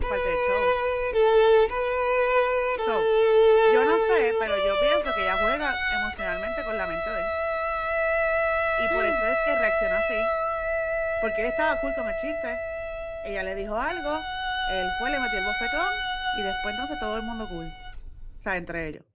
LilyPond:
\new Staff \with { instrumentName = "violin" } { \time 4/4 \tempo 4 = 107 b'2 a'4 b'4~ | b'4 a'2. | d''4 e''4 fis''4 e''4~ | e''1~ |
e''1~ | e''1~ | e''8. fis''2.~ fis''16~ | fis''1 | }